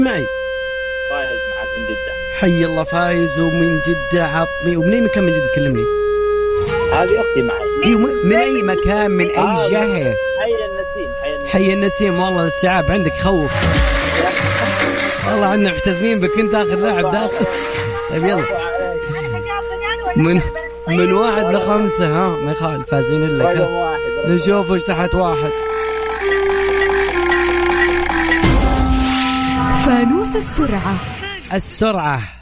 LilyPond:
\new Staff \with { instrumentName = "clarinet" } { \time 4/4 \tempo 4 = 63 c''2. cis''4~ | cis''4 c''4 gis'4 ais'4 | gis'2 ais'8 c''8 cis''4~ | cis''1 |
c''4 gis'4 ais'2~ | ais'2 a'2 | ais'2~ ais'8 a'4 g'8~ | g'8 f'4 e'8 c'2 | }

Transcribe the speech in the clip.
معي؟ فايز معك من جدة. حي الله فايز ومن جدة عطني. ومن أي مكان من جدة تكلمني؟ هذه أختي معي. أيوه من أي مكان من أي آه جهة؟ حي النسيم حي النسيم. حي النسيم. والله الاستيعاب عندك خوف. والله عندنا محتزمين بك. انت آخر لاعب داخل. طيب يلا. من من واحد لخمسة ها؟ ما يخالف فازين لك رقم واحد نشوف وش تحت واحد. فانوس السرعة. السرعة